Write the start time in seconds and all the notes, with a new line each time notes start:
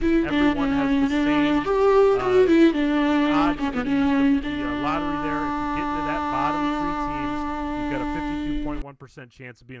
0.01 E4
0.29 D4
0.56 C#4
1.10 D4
1.64 G4
2.20 F#4
2.47 E4
2.73 D4
3.59 C#4
3.73 B3
3.85 C#4
4.43 D4